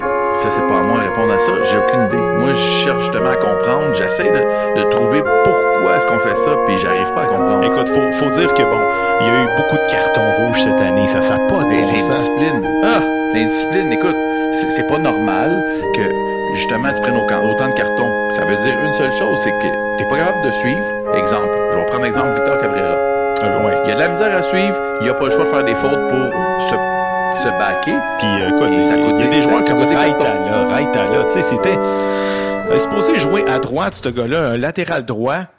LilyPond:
<<
  \new Staff \with { instrumentName = "trumpet" } { \time 4/4 \tempo 4 = 57 cis''2. dis''4~ | dis''4 f''4 cis''4 dis''4 | f''4 g''4 gis''2 | g''2. ais''4 |
gis''1 | dis''4 f''2. | fis''4 a''4 gis''4 fis''4~ | fis''2 e''2 | }
  \new Staff \with { instrumentName = "horn" } { \time 4/4 gis'4 ais'8 c''8 cis''2 | c''2~ c''8 ais'4 gis'8~ | gis'8 ais'4. c''4 ais'4~ | ais'1 |
c''1~ | c''4 cis''2.~ | cis''2~ cis''8. b'16 a'4~ | a'4 b'2 a'8 g'8 | }
  \new Staff \with { instrumentName = "trombone" } { \time 4/4 f'4. fis'8 gis'4 ais'4 | gis'4 f'4. fis'4 gis'8 | f'4 dis'2 f'4 | dis'1~ |
dis'1 | gis'1 | cis'4 fis'4. e'8 d'4~ | d'2. cis'4 | }
  \new Staff \with { instrumentName = "tuba" } { \time 4/4 cis'8 c'8 ais4 f4 fis4 | gis4 a4 ais4 c'4 | cis'2 c'4 d'4 | dis'2. g4 |
gis1~ | gis4 cis'2. | a8 gis8 fis4 cis'4 d'4~ | d'8 cis'8 b8 a8 g4 a4 | }
>>